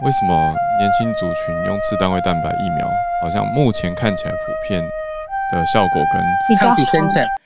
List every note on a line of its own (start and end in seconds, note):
0.00 0.53 G5
0.54 1.02 F5
1.02 2.07 D#5
2.09 3.67 F5
3.70 5.26 D#5
5.26 7.37 G5